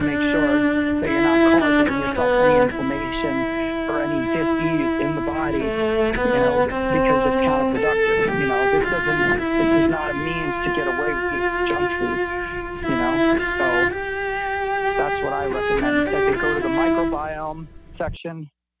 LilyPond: \new Staff \with { instrumentName = "cello" } { \time 4/4 \tempo 4 = 112 d'2 e'4 d'8 cis'8 | b4 e'2.~ | e'2~ e'8 a4 b8~ | b8 c'2 a'4 g'8~ |
g'8 f'4 e'4 f'4.~ | f'1 | e'4 f'4 g'2~ | g'4 gis'8 d'8 g'8 f'8 e'4 | }